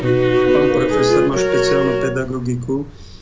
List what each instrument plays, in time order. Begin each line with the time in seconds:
0.00 tuba B2, viola D#4 F#4, clarinet B4
0.45 tuba B3
0.69 tuba A#3
0.88 tuba G#3, viola G#4
1.08 viola F4
1.32 tuba F#3, viola F#4 A#4, clarinet C#5